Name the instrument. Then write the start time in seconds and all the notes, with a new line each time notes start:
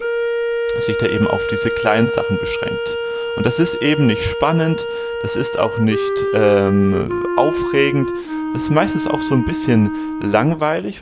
clarinet
0.00 A#4
5.89 G4
7.06 F4
8.24 D#4